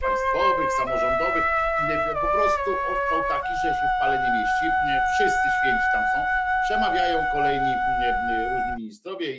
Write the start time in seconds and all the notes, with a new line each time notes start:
0.01 C5
0.86 E5
2.14 D5
2.57 C#5
3.42 F#5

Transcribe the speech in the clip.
państwowych, samorządowych. Po prostu odpał taki, że się w pale nie mieści. Wszyscy święci tam są. Przemawiają kolejni różni ministrowie.